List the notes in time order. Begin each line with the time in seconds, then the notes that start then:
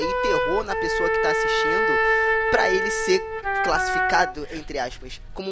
0.00 B4
0.69 A4
3.43 G4
3.72 F#4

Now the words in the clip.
e terror na pessoa que está assistindo para ele ser classificado, entre aspas, como